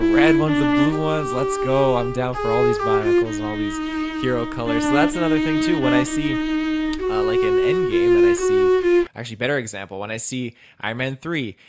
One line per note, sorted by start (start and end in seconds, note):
0.00 0.45 E4
0.47 0.91 D4
0.91 2.30 G4
2.33 2.79 G#4
2.79 3.02 G4
3.03 3.25 F4
3.25 4.64 D#4
4.65 5.12 D4
5.12 5.81 D#4
5.81 6.05 D4
6.05 6.98 D#4
6.99 7.91 F#4
7.91 8.37 F4
8.38 8.82 F#4
8.82 9.05 F4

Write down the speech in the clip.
red ones, the blue ones. Let's go. I'm down for all these Bionicles and all these hero colors. So that's another thing too. When I see uh, like an Endgame, and I see actually better example when I see Iron Man three.